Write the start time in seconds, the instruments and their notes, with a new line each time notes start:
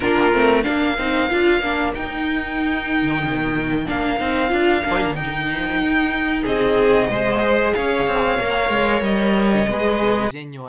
0.00 cello A#3, viola D4, violin F4 A#4
0.32 cello A3, viola C4
0.62 cello A#3, viola D4, violin A#4 F5
0.98 cello C4, viola D#4
1.29 cello D4, viola F4
1.60 cello A#3, viola D4
1.94 viola D#4, cello D#4, violin G5
3.23 cello D#3
3.85 cello A#3, viola D4, violin F5
4.19 cello C4, viola D#4
4.48 cello D4, viola F4
4.84 cello A#3, viola D4
5.15 cello D#4, viola D#4, violin G5
6.43 cello C4, violin G#4 D#5
7.08 cello G#3, viola G#4, violin C5
7.74 cello C#4, violin C#5 F5
8.07 cello C4
8.38 cello A#3, viola A#4
8.69 cello G#3
9.01 cello G3, violin D#5
9.67 cello G#3, viola G#4, violin B4